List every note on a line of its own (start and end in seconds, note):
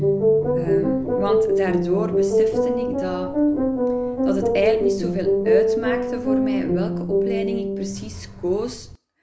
0.00 0.20 G3
0.20 0.41 A3
0.44 0.65 B3
0.66 0.83 G3
0.83 1.04 C4
1.07 1.26 B3
1.26 1.47 A3
1.47 1.68 G3
1.68 2.09 F3
2.11 2.30 G3
2.30 2.51 A3
2.53 2.92 B3
2.92 3.33 C#4
3.33 3.54 D4
3.56 3.76 C4
3.76 4.17 B3
4.17 4.37 C4
4.41 4.61 A#3
4.61 4.79 A3
4.79 4.99 G3
4.99 5.20 F3
5.23 5.44 G3
5.44 5.83 A3
5.83 6.24 B3
6.24 6.66 C4
6.68 7.09 F3
7.09 7.92 G3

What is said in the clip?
Uh, want daardoor besefte ik dat, dat het eigenlijk niet zoveel uitmaakte voor mij welke opleiding ik precies koos,